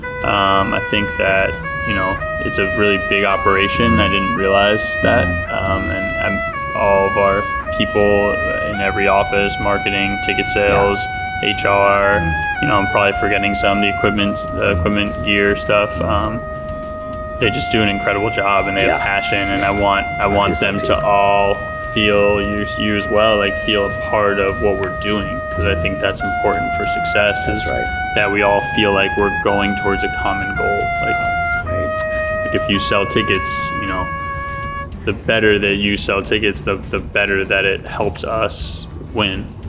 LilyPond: \new Staff \with { instrumentName = "trumpet" } { \time 4/4 \tempo 4 = 55 b'4. cis''8 dis''4 cis''4 | dis''4 e''4 cis''4 dis''4 | fis''2. gis''8 fis''8 | f''4 dis''2. |
f''2. dis''4~ | dis''1 | f''4 fis''4 gis''4 fis''4 | f''4 dis''4 cis''2 | }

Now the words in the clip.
Um, I think that you know it's a really big operation. I didn't realize that, um, and, and all of our people in every office, marketing, ticket sales, HR. You know, I'm probably forgetting some the equipment, the equipment gear stuff. Um, they just do an incredible job, and they Yeah. have passion. And I want I want them to all feel you, you as well, like feel a part of what we're doing, because I think that's important for success. That's is right. That we all feel like we're going towards a common goal. Like Oh, that's great. like if you sell tickets, you know, the better that you sell tickets, the the better that it helps us win.